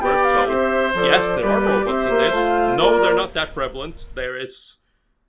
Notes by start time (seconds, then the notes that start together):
0.00 B3 G4 D5 G5
0.23 F5
0.46 C4 C5 E5
0.93 F3 A4 D5
1.41 G3 G4 B4
1.85 C4 C5 E5
2.09 A#3
2.30 A3 F4 F5
2.79 A#3 A#4 D5